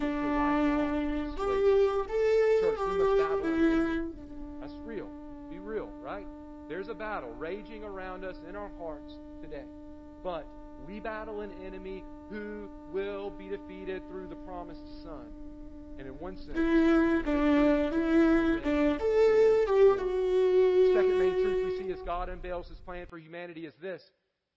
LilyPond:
\new Staff \with { instrumentName = "viola" } { \time 4/4 \tempo 4 = 87 d'2 g'4 a'4 | g'4 e'4 d'2~ | d'1~ | d'1~ |
d'1~ | d'1 | e'4 d'4 e'4 d'8 a'8~ | a'8 g'8 fis'2. | }